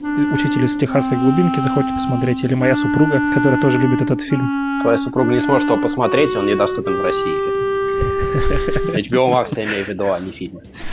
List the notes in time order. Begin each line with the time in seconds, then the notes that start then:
0.00 D4
0.85 C4
2.57 D4
4.26 C#4
5.13 D4
5.99 F#4
6.82 G4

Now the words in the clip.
учитель из техасской глубинки захочет посмотреть, или моя супруга, которая тоже любит этот фильм, твоя супруга не сможет его посмотреть, он недоступен в России. HBO Max я имею в виду, а не фильмы.